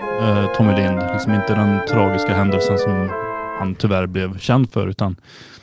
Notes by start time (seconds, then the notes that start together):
0.00 G#3 F4 C5 G#5
0.34 A#3
0.63 C4 D#4 G5
0.96 F5
1.24 C#4 E4 A#4 G5
1.58 A4
1.86 D4 F5
2.46 G#3 B3 B4 E5
2.78 D5
3.08 A3 E4 A4 C5